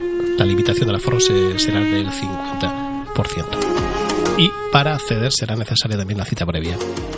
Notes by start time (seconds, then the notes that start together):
0.00 F4
1.01 F#4
1.53 D#4
2.03 C#4
3.05 G#4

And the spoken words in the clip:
la limitación del aforo será del 50%. Y para acceder será necesaria también la cita previa.